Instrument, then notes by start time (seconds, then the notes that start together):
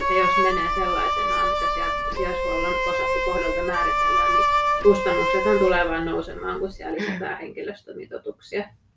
viola
0.00 C#5
0.50 D5
2.15 C5
3.73 D5
4.84 C5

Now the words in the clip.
Ja jos menee sellaisenaan, mitä sieltä sijaishuollon kohdalta määritellään, niin kustannuksethan tulee vain nousemaan, kun siellä lisätään henkilöstömitoituksia.